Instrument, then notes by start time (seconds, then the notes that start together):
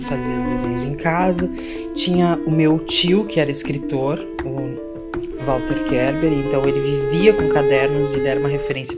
viola
0.00 B3
0.89 E4
5.36 D#4
6.26 G#4